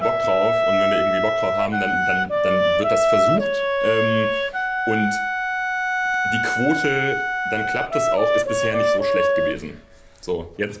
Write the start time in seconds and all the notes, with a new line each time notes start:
0.00 E5
1.71 F#5
2.28 D5
2.83 E5
3.39 C#5
4.52 F#5
7.90 E5
8.16 D5
8.45 C#5
8.72 D5
8.99 C#5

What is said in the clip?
Bock drauf und wenn wir irgendwie Bock drauf haben, dann, dann, dann wird das versucht. Ähm, und die Quote, dann klappt es auch, ist bisher nicht so schlecht gewesen. So, jetzt